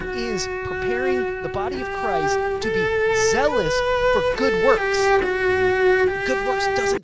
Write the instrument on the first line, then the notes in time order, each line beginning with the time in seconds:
cello
0.00 F#4
1.76 G4
2.62 A4
3.48 B4
4.35 A4
4.77 G4
5.22 F#4
6.07 G4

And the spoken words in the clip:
is preparing the body of Christ to be zealous for good works. Mm-hmm. Good works doesn't